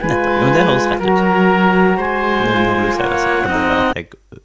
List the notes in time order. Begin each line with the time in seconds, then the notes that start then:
0.00 G#3 F4 B4 G#5
0.99 F#3 F#4 A#4 A#5
1.96 G#3 C5 G#5
2.49 F4
2.94 A#3 C#5 F#5
3.45 C4 D#4 D#5